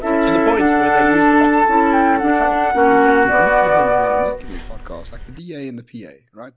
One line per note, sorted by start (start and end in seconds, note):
0.00 0.56 C#4
0.00 0.56 E4
0.00 2.74 A4
0.00 0.55 E5
0.56 1.65 D4
0.56 1.66 D4
0.56 1.12 F#5
1.12 1.92 A5
1.67 2.22 C#4
1.67 2.19 E4
1.92 2.17 G5
2.17 2.72 D4
2.17 2.73 D4
2.17 3.27 F#5
2.72 3.28 A#3
2.72 3.27 C#4
2.72 4.37 F#4
3.28 4.37 B3
3.28 4.39 B3
3.28 4.37 D5